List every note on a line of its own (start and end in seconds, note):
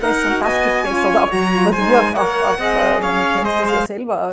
0.00 0.22 D#4
0.00 0.43 D#4
0.00 0.42 A#4
0.00 0.43 F#5
0.24 0.87 F#4
0.42 0.85 B3
0.42 0.84 D#5
0.42 1.31 G#5
0.84 1.28 C#4
0.84 1.28 F4
0.84 1.71 C#5
1.28 1.72 F#3
1.28 1.50 F#4
1.28 1.72 A#5
1.51 1.73 F4
1.71 2.16 G#3
1.71 2.15 D#4
1.71 2.14 C5
1.71 2.14 G#5
2.14 2.58 A#3
2.14 2.58 A#4
2.14 2.58 C#5
2.14 3.01 F#5
2.58 3.01 C4
2.58 3.86 G#4
2.58 3.01 D#5
3.01 3.41 C#4
3.01 3.44 C#5
3.01 3.44 F5
3.41 3.85 G#3
3.41 3.86 C5
3.41 3.65 D#5
3.67 3.86 F5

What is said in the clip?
besser und das geht besser. Oder auch, was wir auf, auf, auf äh, man, ihr kennt das ja selber,